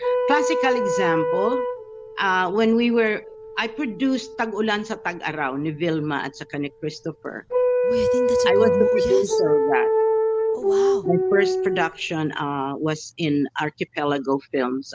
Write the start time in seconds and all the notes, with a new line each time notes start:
0.00 B4
1.76 A4
7.50 B4
9.28 A4
10.61 G4
11.03 F#4